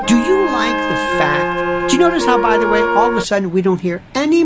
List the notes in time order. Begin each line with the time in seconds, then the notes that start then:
0.00 G#3 D#4 C5 G#5
1.07 F3 F4
2.17 A#3 A#4 C#5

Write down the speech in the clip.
Do you like the fact? Do you notice how, by the way, all of a sudden we don't hear any